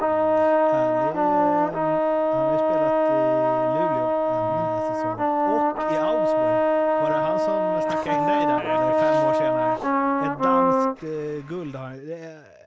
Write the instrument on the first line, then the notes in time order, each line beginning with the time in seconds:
trombone
0.00 D#4
1.14 D4
1.73 D#4
5.17 D4
5.77 D#4
8.06 D4
8.64 D#4
9.82 C#4
10.38 C4